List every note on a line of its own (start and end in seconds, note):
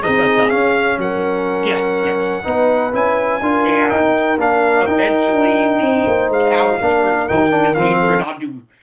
0.00 0.49 D#4
0.00 0.97 G#4
0.00 0.49 D#5
0.07 0.52 C4
0.49 2.43 C#4
0.49 0.97 C#4
0.49 0.98 F5
0.97 2.42 F#3
0.97 2.45 A#4
0.97 2.94 F#5
2.43 2.93 B3
2.43 2.92 D#4
2.43 3.41 B4
2.92 3.41 C#4
2.92 3.41 E4
2.92 3.89 G#5
3.41 3.89 D4
3.41 3.89 F4
3.41 5.84 A#4
3.89 4.38 D#4
3.89 4.37 D#4
3.89 4.38 G5
4.37 4.86 A#3
4.37 4.87 D4
4.37 4.86 F5
4.86 6.80 D#4
4.86 5.32 D#4
4.86 6.31 G5
5.32 5.80 D4
5.80 6.04 C4
5.80 6.81 C5
6.06 6.29 A#3
6.29 6.77 G#3
6.29 7.28 F5
6.80 7.29 A#3
6.80 7.28 D4
6.80 7.99 A#4
7.28 7.76 D#3
7.28 7.50 D#4
7.28 7.74 G5
7.50 7.74 D4
7.74 8.24 F3
7.74 8.24 C4
7.74 8.22 F5
7.99 8.24 A4